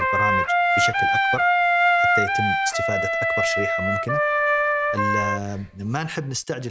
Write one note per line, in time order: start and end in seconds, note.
0.00 0.45 C5
0.47 0.92 F5
0.93 1.37 G5
1.37 2.27 F5
2.27 2.72 G5
2.73 4.07 E5
4.07 4.96 D5
4.96 5.41 C5